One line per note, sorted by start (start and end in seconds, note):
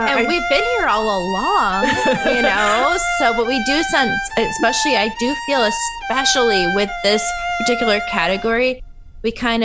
0.00 0.86 F5
0.88 1.72 A#5
1.72 2.15 A5
2.15 2.57 G5
2.57 3.43 F5
3.44 4.29 G5
4.30 5.15 A5
5.15 6.01 A#5
6.01 6.86 G5
6.87 8.58 F5